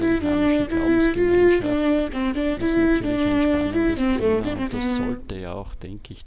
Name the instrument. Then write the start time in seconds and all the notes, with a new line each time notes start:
viola
0.00 E4
0.21 D4
0.70 E4
1.15 F4
1.62 D4
2.12 C4
2.34 D4
2.60 E4
3.03 D4
3.73 E4
3.97 C4
4.19 A3
4.44 D4
4.56 C4
4.72 B3